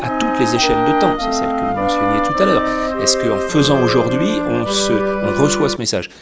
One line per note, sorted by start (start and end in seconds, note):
0.00 0.60 C4
0.00 0.61 D#4
0.00 0.56 G#5
0.07 1.75 D#5
0.56 1.18 A#3
0.56 1.18 D4
0.56 1.14 G5
1.16 1.74 A3
1.16 1.75 C4
1.16 2.31 F5
1.74 2.31 B3
1.74 2.31 D4
1.74 2.90 D5
2.31 3.47 C4
2.31 2.88 D#4
2.31 3.50 D#5
2.90 3.51 G4
2.90 4.63 C5
3.48 4.63 F3
3.48 4.07 G#4
3.48 5.76 D5
4.07 4.65 D4
4.64 5.76 G3
4.64 5.21 G4
4.64 5.76 B4
5.21 5.76 F4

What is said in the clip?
à toutes les échelles de temps, c'est celle que vous mentionniez tout à l'heure. Est-ce qu'en faisant aujourd'hui, on, on reçoit ce message?